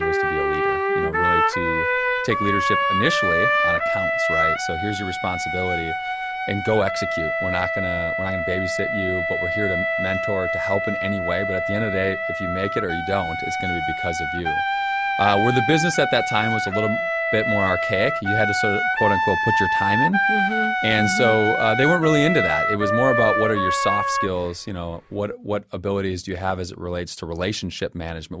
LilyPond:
\new Staff \with { instrumentName = "trumpet" } { \time 4/4 \tempo 4 = 79 g'4. a'8 b'4 cis''4 | d''4 e''4 fis''2~ | fis''4 e''2.~ | e''1~ |
e''4 fis''2 g''4~ | g''4 fis''4 e''2 | fis''4 a''4. g''8 fis''4~ | fis''4 e''4 d''4 cis''4 | }